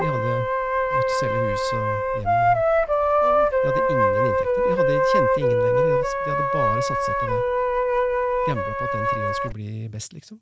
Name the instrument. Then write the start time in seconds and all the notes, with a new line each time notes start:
flute
0.00 C5
2.24 F5
2.54 E5
2.87 D5
3.51 C5
4.44 B4
4.76 C5
5.39 B4
6.02 C#5
7.27 B4
8.54 C#5